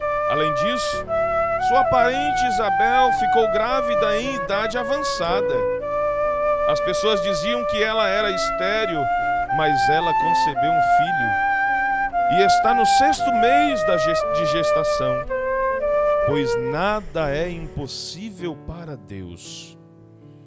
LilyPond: \new Staff \with { instrumentName = "flute" } { \time 4/4 \tempo 4 = 114 d''2 e''4 fis''8 e''8 | fis''4 g''4 fis''8 e''8 d''4 | cis''8 d''16 e''16 cis''4 b'4 d''4~ | d''2. e''4~ |
e''4 f''4 g''4 a''4 | f''4 g''2 f''4 | g''4 f''4 dis''4 d''4~ | d''4 c''4 d''4 ais'4 | }